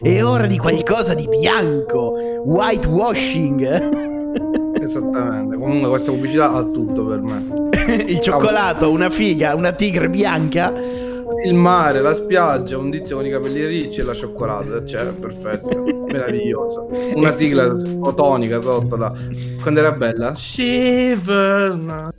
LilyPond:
\new Staff \with { instrumentName = "tuba" } { \time 4/4 \tempo 4 = 96 ais,4 ais4 a4 ais4 | b4 c'4 d'4 dis'4 | c'4 d'4 dis'4 c'4 | d'4 ais4 dis'4 cis'4 |
c'4 b4 ais4 gis4 | fis4 gis2 cis4 | fis4 b4 gis8 ais8 b4 | f4 fis4 b,2 | }